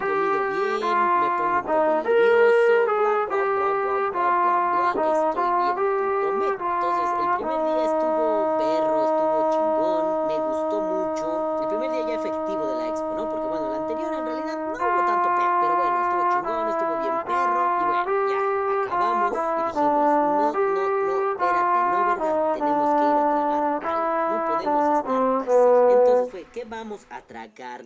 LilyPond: \new Staff \with { instrumentName = "trombone" } { \time 4/4 \tempo 4 = 73 g'4 f'4 dis'8 ais'4 gis'8 | g'4 f'4 dis'8 f'8 g'4 | f'4 dis'2.~ | dis'1~ |
dis'2 f'2 | e'4 f'4 g'4 f'8 e'8 | d'4 g'4 f'4 dis'8 d'8~ | d'4 e'4 d'8 c'8 b4 | }